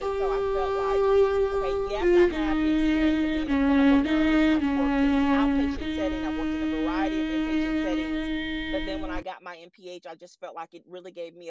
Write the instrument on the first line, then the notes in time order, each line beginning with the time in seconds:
viola
0.01 G4
2.01 F4
2.31 D#4
3.47 C#4
4.05 D#4
4.60 C#4
5.80 D#4